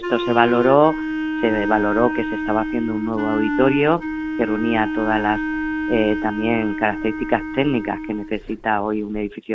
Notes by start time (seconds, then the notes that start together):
0.00 F4
0.79 D#4
3.14 D4
3.98 D#4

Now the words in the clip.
esto se valoró, se valoró que se estaba haciendo un nuevo auditorio que reunía todas las eh, también características técnicas que necesita hoy un edificio